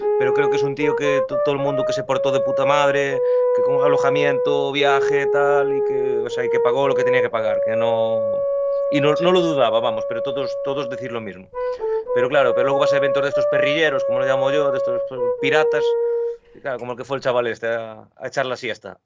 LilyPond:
\new Staff \with { instrumentName = "horn" } { \time 4/4 \tempo 4 = 117 gis'4. ais'8 c''8 d''8 cis''16 dis''8. | cis''2 b'2~ | b'4~ b'16 gis'2~ gis'8.~ | gis'16 ais'4 b'4 cis''4.~ cis''16~ |
cis''1~ | cis''2~ cis''8 b'8 a'8 b'8 | cis''2 d''4 cis''4~ | cis''4. b'8 ais'2 | }